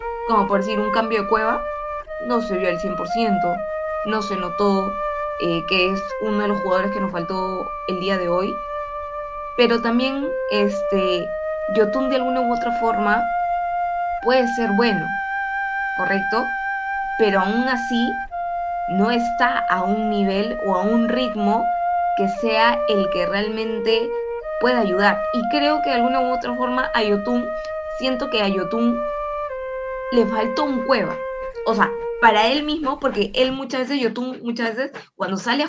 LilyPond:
\new Staff \with { instrumentName = "flute" } { \time 4/4 \tempo 4 = 59 ais'8 c''8 d''4 dis''4 f''8 dis''8 | d''2 c''4 d''4~ | d''2 c''8 d''8 dis''4 | f''2 g''2~ |
g''2 f''2 | dis''4 f''4 d''4 ais'4 | dis''4 f''4 dis''2 | d''4 c''2 ais'4 | }